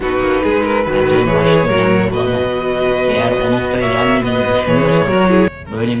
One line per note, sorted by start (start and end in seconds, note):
0.00 0.20 B3
0.00 0.85 D#4
0.00 0.43 F#4
0.00 1.25 B4
0.20 0.41 A#3
0.43 0.86 G#3
0.43 0.64 G#4
0.64 0.84 A#4
0.84 1.24 D#3
0.84 1.27 F#4
0.84 1.67 B4
1.24 1.67 E3
1.24 1.69 G#4
1.24 2.10 C#5
1.67 2.10 F#3
1.67 4.65 F#4
1.67 2.09 A#4
2.11 3.38 B2
2.11 3.79 B4
2.11 3.80 D#5
3.40 3.79 B3
3.79 4.22 A#3
3.79 4.19 C#5
3.79 4.23 E5
4.19 4.65 B3
4.19 5.03 B4
4.19 4.66 D#5
4.66 5.07 E3
4.66 5.08 G#4
4.66 5.48 C#5
5.07 5.48 F#3
5.07 5.28 F#4
5.07 5.29 A#4
5.28 5.48 E4
5.28 5.48 G#4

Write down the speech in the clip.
dedi. Bence en başta önemli olan o. Eğer o noktaya gelmediğini düşünüyorsan böyle